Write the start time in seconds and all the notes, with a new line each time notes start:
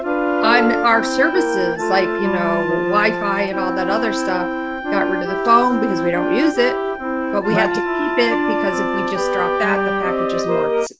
0.00 D4 F4 B4 F5
0.46 A4
0.87 C4 E4 C5 G5
1.32 A#3
1.76 A3 F4 A5
2.23 G3
2.65 F3
3.49 C4 E4 G5
4.82 D4 F4
5.22 E4 G4
5.67 C4 E4
6.10 D4 F4
6.53 E4 G4
6.98 C4 E4
7.41 F4 A5
7.85 E4
8.28 D4 D5
8.70 C4
9.14 B3 G4 G5
9.62 G3
10.01 C4 D#5
10.46 A#3 C5
10.69 A#4